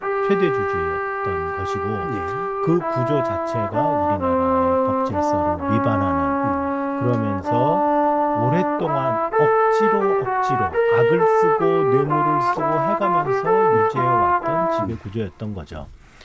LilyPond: \new Staff \with { instrumentName = "trombone" } { \time 4/4 \tempo 4 = 129 g'1~ | g'2 e'2 | d'4 c'2 d'4 | cis'1 |
d'2. e'4 | a'4. g'8 fis'4 ais'4 | a'4 g'4 f'4 e'4 | f'8 g'8 a'4 f'4 e'4 | }